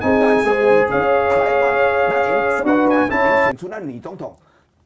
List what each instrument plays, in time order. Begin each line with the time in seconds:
0.00 tuba C4, trombone D#4, horn G#4, trumpet G#5
0.43 tuba G#3, trombone G#4, horn C5
0.90 tuba C#4, horn C#5, trumpet F5
2.63 tuba D4, trombone F#4, horn B4, trumpet F#5
2.89 trumpet G#5
3.09 tuba C#4, trombone E4, horn C#5, trumpet A5